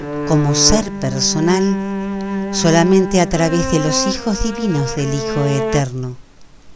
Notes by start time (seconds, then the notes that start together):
0.00 D3
0.81 G3
3.33 C4
4.15 A#3
5.00 A3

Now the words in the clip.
como ser personal solamente a través de los hijos divinos del Hijo Eterno.